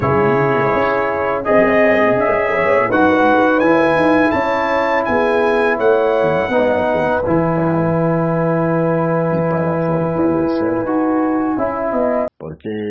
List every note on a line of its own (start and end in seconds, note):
0.00 0.73 C#3
0.00 1.44 E4
0.00 1.45 G#4
0.00 1.42 C#5
0.74 1.46 C#4
1.44 2.16 C4
1.44 2.89 G#4
1.44 2.17 D#5
1.44 2.54 D#5
2.16 2.88 C#4
2.16 2.91 E5
2.54 2.88 C#5
2.88 3.62 D#4
2.88 3.62 F#4
2.88 4.32 B4
2.88 3.59 F#5
3.59 3.95 E4
3.59 6.50 E4
3.59 4.30 G#5
3.95 4.31 D#4
4.30 5.06 C#4
4.30 5.04 C#5
4.30 5.03 A5
5.05 5.79 B3
5.05 5.76 G#4
5.05 5.77 G#5
5.76 6.48 A3
5.76 6.48 C#5
5.76 7.22 F#5
6.48 7.21 B3
6.48 7.23 D#4
6.48 11.56 B4
7.22 10.15 E3
7.22 10.86 E4
7.22 12.28 G#5
10.15 10.83 E4
10.83 11.55 D#4
10.83 11.58 F#4
11.56 11.92 C#4
11.56 12.28 E4
11.56 11.93 E5
11.92 12.28 B3
11.92 12.28 D#5